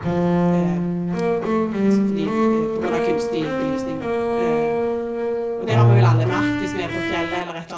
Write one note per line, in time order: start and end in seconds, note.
0.03 1.14 F3
1.14 1.42 A#3
1.44 1.72 A3
1.72 2.26 G3
2.26 2.83 A3
2.85 3.42 A#3
3.44 4.01 C4
4.01 5.69 A#3
5.69 6.26 A#2
6.29 6.86 D4
6.88 7.42 E4